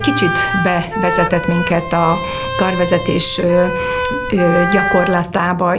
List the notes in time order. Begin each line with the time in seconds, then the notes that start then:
0.00 G4
0.91 A4
1.30 B4
1.72 C5
3.47 B4
4.35 G4